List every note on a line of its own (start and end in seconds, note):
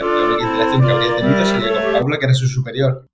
0.00 0.41 D4
0.00 0.40 F4
0.00 0.79 A4
0.00 0.39 D5
0.39 0.83 C4
0.39 0.79 E4
0.39 0.79 A4
0.79 1.21 A#3
0.79 1.20 F4
0.79 1.19 D5
0.79 1.61 D5
1.21 1.61 G3
1.21 1.63 A#4
1.21 2.02 E5
1.61 2.02 A3
1.61 1.83 A4
1.61 2.02 C#5
1.83 2.02 G4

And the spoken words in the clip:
La, única interacción que habría tenido sería con Paula, que era su superior.